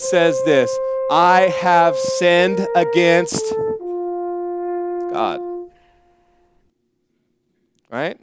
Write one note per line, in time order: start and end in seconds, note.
0.00 2.35 C5
2.35 3.31 A#4
3.32 3.79 A4
3.79 5.70 F4